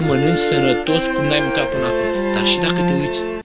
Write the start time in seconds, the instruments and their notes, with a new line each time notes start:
0.00 cello D4, viola F4, violin A4 F5
0.85 cello C4, viola E4, violin C5 G5
1.27 cello A#3
1.71 cello A3, viola F4, violin A5
2.14 cello G3
2.56 cello F3
3.01 cello A3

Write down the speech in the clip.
mănânci sănătos cum n-ai mâncat până acum. Dar și dacă te uiți